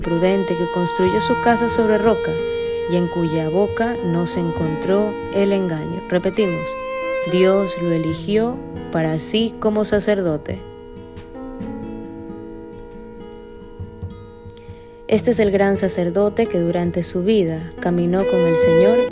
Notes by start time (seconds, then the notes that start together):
0.03 A#4
6.37 C5
8.17 A#4
18.20 B4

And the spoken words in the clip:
prudente que construyó su casa sobre roca y en cuya boca no se encontró el engaño. Repetimos, Dios lo eligió para sí como sacerdote Este es el gran sacerdote que durante su vida caminó con el Señor